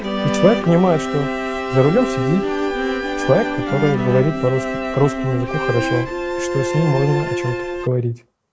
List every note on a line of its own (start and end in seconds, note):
0.00 0.61 G3
0.00 0.63 B3
0.00 5.47 G4
0.00 0.64 D5
0.64 2.44 C4
0.64 2.42 C4
0.64 2.46 E5
2.42 3.65 B3
2.42 2.72 D4
2.48 3.65 G5
2.75 3.03 C4
3.03 3.94 D4
3.65 4.24 G3
3.65 3.96 F5
3.94 4.24 B3
3.94 5.45 E5
4.24 6.06 C4
4.24 5.47 C4
5.45 5.77 G4
5.45 7.87 C5
5.45 6.05 G5
5.77 6.07 E4
6.05 7.87 F4
6.05 7.87 A5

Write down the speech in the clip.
И человек понимает, что за рулем сидит человек, который говорит по-русски, по русскому языку хорошо, и что с ним можно о чем-то поговорить.